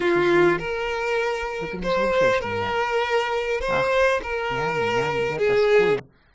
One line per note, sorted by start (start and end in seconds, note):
0.00 0.58 F4
0.58 1.78 A#4
1.82 2.40 C5
2.40 3.60 A#4
3.61 4.21 C5
4.22 5.38 A#4
5.38 5.98 G#4